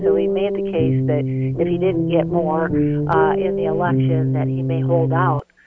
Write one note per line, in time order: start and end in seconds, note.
0.00 0.77 G3
0.78 1.55 C3
1.56 1.91 F3
1.91 2.29 E3
2.30 2.68 F3
2.69 3.08 D3
3.12 3.85 G3
3.85 5.39 C3